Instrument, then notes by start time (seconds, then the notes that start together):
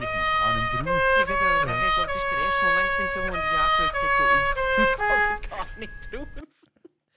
oboe
0.00 D#5
0.85 C5
1.26 C#5
1.66 D#5
2.07 C#5
3.33 D#5
3.93 C#5
4.55 C5
4.98 G#4